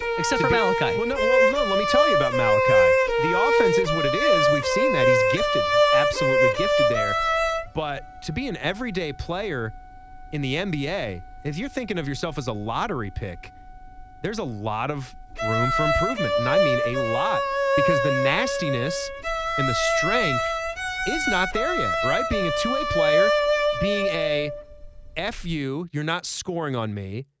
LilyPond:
\new Staff \with { instrumentName = "violin" } { \time 4/4 \tempo 4 = 78 ais'4. c''8 d''4 c''4 | ais'4 d''4 c''4 d''4 | c''8 d''8 e''4 fis''2~ | fis''1~ |
fis''1 | e''4 d''4 cis''2~ | cis''4 e''2 fis''4 | e''4 d''2. | }